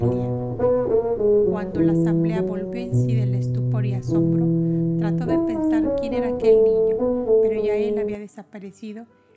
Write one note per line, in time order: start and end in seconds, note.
0.00 0.58 B2
0.59 0.88 B3
0.89 1.18 A#3
1.18 1.44 G#3
1.44 1.73 F#3
1.75 2.33 E3
2.33 2.91 F#3
2.91 4.08 B2
4.08 5.24 E3
5.27 5.53 E4
5.53 5.83 D#4
5.84 6.11 C#4
6.11 6.40 B3
6.41 6.98 A3
6.98 7.26 B3
7.26 7.55 A3
7.55 8.13 G#3